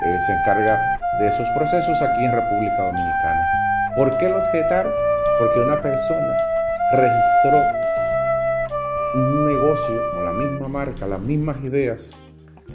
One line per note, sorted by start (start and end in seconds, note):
0.00 0.97 G5
1.00 2.92 F5
2.92 3.89 G5
3.89 4.83 E5
4.83 5.80 D5
5.81 6.77 E5
6.77 7.71 F5
7.71 8.68 E5
8.69 10.63 D5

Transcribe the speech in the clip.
eh, se encarga de esos procesos aquí en República Dominicana. ¿Por qué lo objetaron? Porque una persona registró un negocio con la misma marca, las mismas ideas,